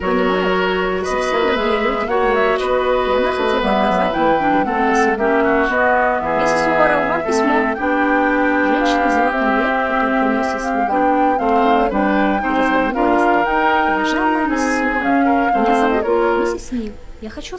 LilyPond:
<<
  \new Staff \with { instrumentName = "flute" } { \time 4/4 \tempo 4 = 116 cis''2 dis''4 e''4 | fis''8 e''8 dis''2 e''4 | g''4 fis''4 e''4 dis''4 | e''2. g''4~ |
g''4 f''4 e''2~ | e''8 f''8 g''4 f''4 g''4~ | g''4 f''4 g''4 ais''4 | gis''4 f''4.~ f''16 dis''16 cis''4 | }
  \new Staff \with { instrumentName = "oboe" } { \time 4/4 ais'2 b'2 | cis''4 b'2.~ | b'4 a'4 g'8 fis'4. | gis'2 a'4 g'4~ |
g'1~ | g'2 c''4 b'4 | c''4 ais'2. | gis'4. ais'8 c''4 ais'4 | }
  \new Staff \with { instrumentName = "clarinet" } { \time 4/4 fis'2. gis'4 | fis'2. b4 | e'8 d'8 c'4 cis'4 b4~ | b2 c'4 d'4~ |
d'2 c'2~ | c'4 d'4 c'4 d'4 | dis'4 f'4 dis'2~ | dis'4 cis'4 c'4 f'4 | }
  \new Staff \with { instrumentName = "bassoon" } { \time 4/4 fis2 b8 ais8 gis4 | ais4 b4. a8 g8 fis8 | e4 a4 ais4 b4 | e2 a4 b4~ |
b2 c'2~ | c'4 b4 a4 g4 | c'4 d'4 dis'2 | c'4 cis'4 a4 ais4 | }
>>